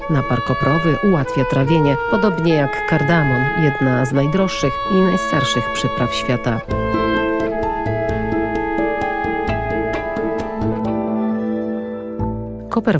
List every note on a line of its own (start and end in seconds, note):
0.00 1.24 C#5
1.24 1.65 B4
1.65 2.48 A#4
2.48 4.13 G#4
4.13 6.63 C#5
6.67 7.50 C5
7.50 10.80 G#4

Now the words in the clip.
Napar koprowy ułatwia trawienie, podobnie jak kardamon, jedna z najdroższych i najstarszych przypraw świata. Koper